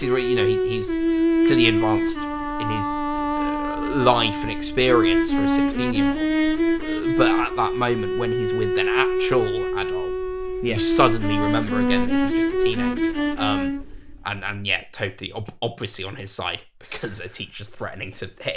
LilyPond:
\new Staff \with { instrumentName = "viola" } { \time 4/4 \tempo 4 = 139 fis'2 e'2~ | e'4 d'2.~ | d'2.~ d'16 e'8.~ | e'16 cis'4 b8 cis'8 dis'4 e'8 dis'16~ |
dis'16 e'4 fis'2~ fis'8.~ | fis'1~ | fis'4 e'4 d'4 b4 | cis'8 e'8 fis'8 b8 e'8 d'8 cis'4 | }